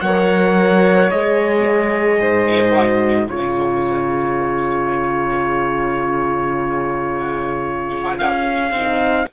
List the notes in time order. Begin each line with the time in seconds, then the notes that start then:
0.00 F#3 A#4 C#5 F#5
1.10 G#3 G#4 D#5
2.19 G#2 C5
2.75 F#4
3.28 C#3 F4 G#4 C#5
8.18 C#4 F5
8.71 C4 D#4